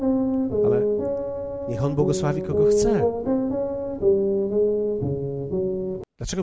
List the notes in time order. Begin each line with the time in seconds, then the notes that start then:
0.00 C4
0.51 G#3
0.98 C#4
1.99 F#3
2.51 G#3
2.99 A#3
3.25 C4
3.50 C#4
4.00 G3
4.50 G#3
5.01 C#3
5.50 F#3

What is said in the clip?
Ale niech On błogosławi kogo chce. Dlaczego